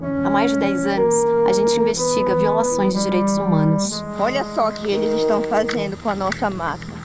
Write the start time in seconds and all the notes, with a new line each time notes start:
0.00 C#4
0.95 A#3
1.96 B3
2.92 G3
3.89 G#3
4.90 D#3